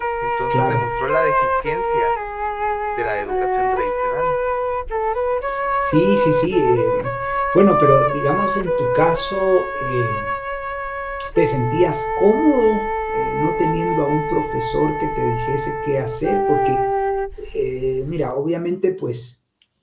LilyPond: \new Staff \with { instrumentName = "flute" } { \time 4/4 \tempo 4 = 111 ais'2 c''4 ais'4 | gis'2 fis'4 b'4~ | b'4 a'8 b'8 cis''4 b'4 | a'8 b'8 cis''4 d''4 cis''4 |
b'4 cis''2.~ | cis''4 a'2.~ | a'1~ | a'2 g'2 | }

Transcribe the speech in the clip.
Entonces demostró la deficiencia de la educación tradicional. Sí, sí, sí. Eh, bueno, pero digamos en tu caso, eh, ¿te sentías cómodo eh, no teniendo a un profesor que te dijese qué hacer, porque, eh, mira, obviamente, pues